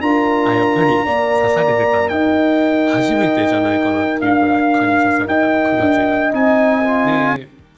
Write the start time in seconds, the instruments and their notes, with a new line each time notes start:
0.00 tuba D4, trombone F4, horn A#4, trumpet A#5
1.05 tuba A#3, trombone A#4, horn D5
2.08 tuba D#4, horn D#5, trumpet G5
4.20 tuba D4, horn F5, trumpet F5
5.25 tuba D#4, horn D#5, trumpet G5
5.80 tuba D4
6.30 tuba C4, trombone D#4, trumpet G#5
6.84 trombone F4